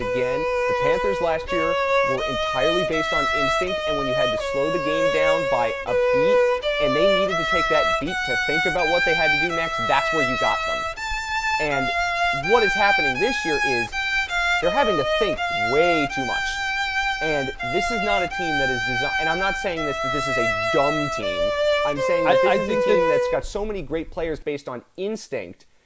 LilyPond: \new Staff \with { instrumentName = "violin" } { \time 4/4 \tempo 4 = 82 b'2 cis''4 dis''4 | e''4 dis''4 cis''2 | b'4 d''4 e''4 fis''4 | g''4 e''2 a''4 |
f''4 g''4 gis''4 g''8 f''8 | dis''4 f''4 g''2 | f''4 g''2 e''4~ | e''4 d''4 c''4 b'4 | }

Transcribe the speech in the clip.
again. The Panthers last year were entirely based on instinct, and when you had to slow the game down by a beat, and they needed to take that beat to think about what they had to do next, that's where you got them. And what is happening this year is they're having to think way too much. And this is not a team that is designed. And I'm not saying this that this is a dumb team. I'm saying that this I is a think that- team that's got so many great players based on instinct